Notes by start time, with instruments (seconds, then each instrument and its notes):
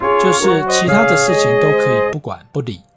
0.00 tuba C#4, trombone F4, horn G#4, trumpet C#5
0.40 tuba F#3, trombone F#4, horn A#4
0.66 horn C5, trumpet D#5
0.84 tuba C#3, trombone G#4, horn C#5, trumpet F5
1.29 tuba G#3, trumpet D#5
1.70 horn C5